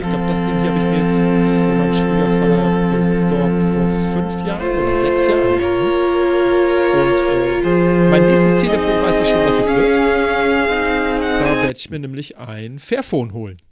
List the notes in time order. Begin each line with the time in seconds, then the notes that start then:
0.00 F3 C4 A4 F5
4.57 A3 F4 C5
5.58 A#3 A#4 C#5
7.63 F3 G#4 C5
8.66 C4 D#4 D#5
9.65 C#4 F5
10.67 C4 D#4
11.21 F#5
11.44 G#5